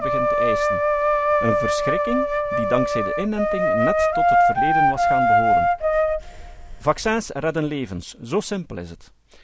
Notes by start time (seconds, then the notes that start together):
0.00 D5
3.35 D#5
4.12 F5
4.54 G5
4.95 F5
5.80 D#5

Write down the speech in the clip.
begint te eisen. Een verschrikking die dankzij de inenting net tot het verleden was gaan behoren. Vaccins redden levens, zo simpel is het.